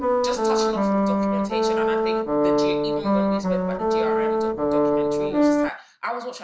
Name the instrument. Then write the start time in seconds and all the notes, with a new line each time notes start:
bassoon
0.00 B3
0.35 A3
0.74 G3
1.48 A3
2.25 D3
3.03 G3
3.42 F#3
3.78 A3
4.56 D3
5.31 D4